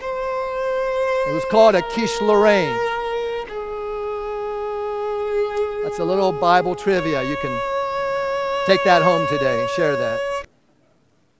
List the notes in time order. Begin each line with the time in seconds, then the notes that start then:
0.00 C5
1.72 A#4
3.49 G#4
6.96 C#5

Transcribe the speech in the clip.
It was called a quiche Lorraine. That's a little Bible trivia. You can take that home today and share that.